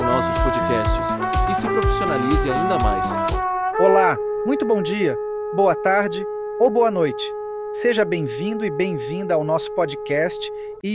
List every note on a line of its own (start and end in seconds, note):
0.00 1.20 E4
1.20 1.61 F#4
1.66 2.48 G4
2.48 3.11 F#4
3.11 3.31 E4
3.32 3.73 F#4
3.73 4.13 A4
4.13 10.80 G#4